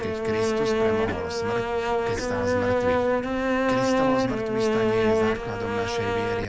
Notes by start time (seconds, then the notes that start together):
0.00 A3
1.11 A#3
2.19 B3
3.23 C4
4.29 A3
5.35 A#3